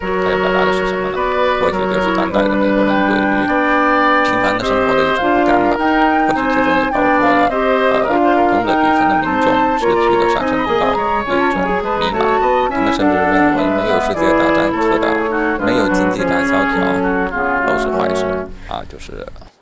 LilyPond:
<<
  \new Staff \with { instrumentName = "flute" } { \time 4/4 \tempo 4 = 104 cis''2 d''4 cis''4 | b'4 g''2. | dis''4 f''4 g''4 gis''4 | g''8 f''8 dis''4 f''4 g''4 |
a''4 ais''4 gis''16 b''16 gis''8 ais''8 gis''16 a''16 | gis''8 a''16 ais''16 a''4 gis''8 fis''4 e''8~ | e''8 d''4 cis''4. b'4 | cis''4 a'4 gis'8 fis'4. | }
  \new Staff \with { instrumentName = "oboe" } { \time 4/4 ais'2 b'4 ais'4 | b'2 d''2 | c''4. ais'4. c''4 | d''4 c''4 ais'16 c''16 ais'4. |
c''4 cis''16 d''16 cis''8 dis''4 cis''4~ | cis''8 b'8 cis''8 dis''8 e''8 a'4 b'8~ | b'8 gis'4 a'8 gis'8 fis'8 f'8 fis'8 | gis'4. fis'8 f'4 cis'4 | }
  \new Staff \with { instrumentName = "clarinet" } { \time 4/4 fis'2.~ fis'8 e'8 | d'1 | g'4 f'4 dis'2 | d'4 g'4 f'4 dis'4~ |
dis'4 f'4 dis'8 gis'4 f'8 | cis'16 gis'8. fis'4 e'8 d'4. | b8 e'2 dis'8 d'4 | cis'2 b8 a4. | }
  \new Staff \with { instrumentName = "bassoon" } { \time 4/4 fis2 b4 fis4 | g2 b2 | c'4 d'4 dis'4 c'4 | b4 c'4 d'4 dis'4 |
c'4 ais4 c'8 ais16 c'16 gis8 cis'8 | fis8 gis8 a8 b8 cis'8 d'4 gis8~ | gis8 e4 a4. gis8 fis8 | f8 cis8 fis4 cis4 fis,4 | }
>>